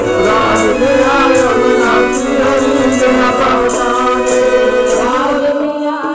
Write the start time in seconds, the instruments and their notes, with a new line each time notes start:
0.00 cello A#3, viola F#4, violin C#5 F#5
0.41 viola E4
0.73 cello B3, viola D4, violin B4 G#5
1.12 cello C#4, viola E4
1.46 cello D4, viola F#4, violin A4 F#5
1.86 violin B4
2.19 cello C#4, viola G#4, violin C#5
2.25 violin E5
2.56 cello B3
2.91 cello A#3, viola F#4
3.64 cello B3, violin B4 D#5
4.38 cello A3